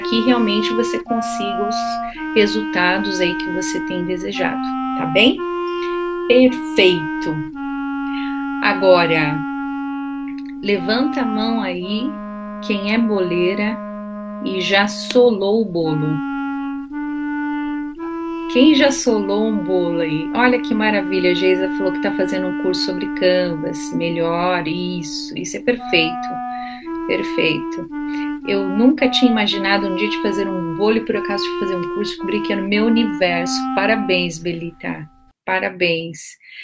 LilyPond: \new Staff \with { instrumentName = "clarinet" } { \time 4/4 \tempo 4 = 56 f'4 ais4 dis'2 | c'4 f'4 dis'4 cis'4~ | cis'2 c'4 gis4~ | gis2~ gis8. cis'4 d'16~ |
d'8. e'4 d'2~ d'16~ | d'1 | b4 e'4 d'8 cis'8 b8 e'8~ | e'4 f'4 e'8 d'8 c'4 | }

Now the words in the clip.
que realmente você consiga os resultados aí que você tem desejado, tá bem? Perfeito. Agora, levanta a mão aí quem é boleira e já solou o bolo. Quem já solou um bolo aí? Olha que maravilha, a Geisa falou que está fazendo um curso sobre Canvas. Melhor, isso, isso é perfeito. Perfeito. Eu nunca tinha imaginado um dia de fazer um bolo e por acaso de fazer um curso, descobri que é no meu universo. Parabéns, Belita. Parabéns.